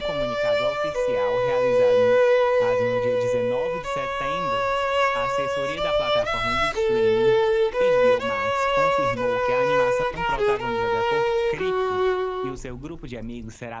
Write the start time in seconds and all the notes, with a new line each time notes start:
0.00 D5
0.94 B4
3.84 C#5
5.77 D5
6.25 E5
6.75 A4
7.72 B4
8.19 C#5
9.16 B4
10.16 A#4
10.37 G#4
10.59 A#4
11.58 F#4